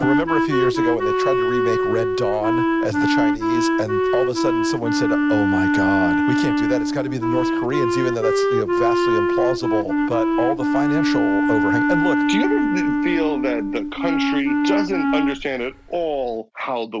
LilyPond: \new Staff \with { instrumentName = "clarinet" } { \time 4/4 \tempo 4 = 125 d'8 e'8 fis'8 e'8 fis'2~ | fis'4 e'4 d'4 e'4 | fis'4 e'4 d'2~ | d'2. e'4 |
f'4 g'4 f'2 | e'8 d'8 e'4 d'2~ | d'1~ | d'4 cis'4 d'4 cis'4 | }